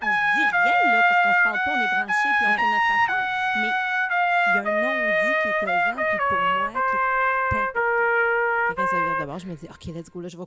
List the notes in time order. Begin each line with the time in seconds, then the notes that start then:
0.00 G#5
0.52 F5
1.53 F#5
2.07 G#5
2.57 A#5
3.08 F#5
4.10 F5
4.64 D#5
5.66 F5
5.97 D#5
6.18 C#5
6.74 C5
7.74 A#4
8.76 C5